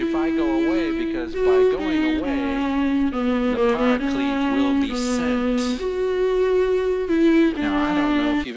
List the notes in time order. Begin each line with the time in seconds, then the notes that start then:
0.00 E4
1.33 F#4
1.78 D#4
2.23 C#4
3.12 B3
3.57 A#3
3.76 B3
3.99 C#4
4.89 B3
5.79 F#4
7.08 E4
7.56 D4